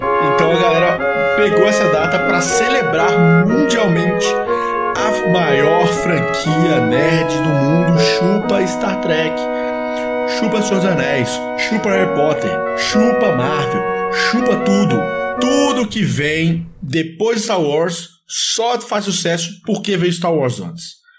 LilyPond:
<<
  \new Staff \with { instrumentName = "trumpet" } { \time 4/4 \tempo 4 = 121 cis''4. dis''8 f''4 dis''4 | f''4 fis''4 f''4 dis''4~ | dis''4 cis''4 dis''2 | e''4 fis''4 gis''2 |
fis''1~ | fis''1~ | fis''4. e''8 dis''4 cis''4~ | cis''4 dis''8 e''8 fis''4 d''4 | }
  \new Staff \with { instrumentName = "horn" } { \time 4/4 gis'4 ais'8 c''8 cis''4 c''4 | cis''1 | b'4 ais'8 gis'8 fis'4 b'4 | cis''4 b'2 cis''4~ |
cis''4 b'2.~ | b'1 | cis''2 b'4 ais'4~ | ais'4 b'4 cis''4 b'4 | }
  \new Staff \with { instrumentName = "trombone" } { \time 4/4 f'4 fis'4 gis'2~ | gis'4 fis'4 gis'4 ais'4 | gis'8 fis'8 f'4 dis'4 gis'4~ | gis'4 fis'4 e'2~ |
e'4 dis'2.~ | dis'1 | cis'4 fis'2.~ | fis'1 | }
  \new Staff \with { instrumentName = "tuba" } { \time 4/4 cis'4 fis4 cis'4 gis4 | cis'8 c'8 ais4 gis4 fis4 | gis4 ais4 b8 ais8 gis4 | cis'4 dis'4 e'8 dis'8 cis'8 b8 |
a4 b2.~ | b1 | ais2 b4 fis4~ | fis4 b4 ais4 b4 | }
>>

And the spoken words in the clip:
então a galera pegou essa data para celebrar mundialmente a maior franquia nerd do mundo, chupa Star Trek, chupa Senhor dos Anéis, chupa Harry Potter, chupa Marvel, chupa tudo. Tudo que vem depois de Star Wars só faz sucesso porque veio Star Wars antes.